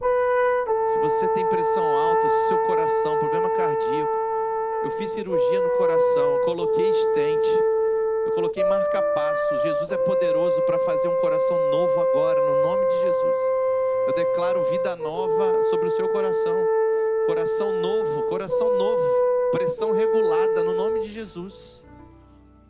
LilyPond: \new Staff \with { instrumentName = "horn" } { \time 4/4 \tempo 4 = 91 b'4 a'2.~ | a'1 | b'2 a'2~ | a'4 d''2 c''4~ |
c''1~ | c''2~ c''8. ais'16 a'4~ | a'1 | b'2 a'2 | }